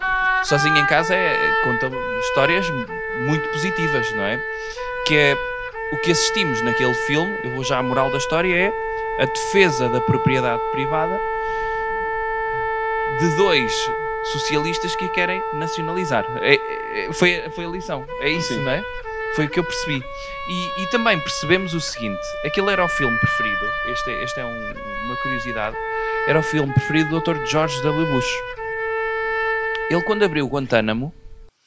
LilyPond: \new Staff \with { instrumentName = "oboe" } { \time 4/4 \tempo 4 = 63 fis'8 g'8 a'4 b'4 a'4~ | a'4 b'4 a'2 | b'4 a'2.~ | a'1~ |
a'2. b'4 | a'8 b'8 cis''2 d''4~ | d''2 cis''4 a'4 | gis'8 a'8 b'4 a'2 | }